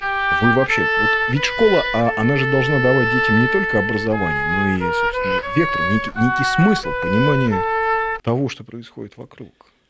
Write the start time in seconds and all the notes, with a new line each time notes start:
0.00 G4
0.68 A4
1.35 B4
2.05 A4
4.11 G#4
4.80 A#4
5.12 B4
5.42 C#5
6.14 F#4
6.83 B4
7.50 A4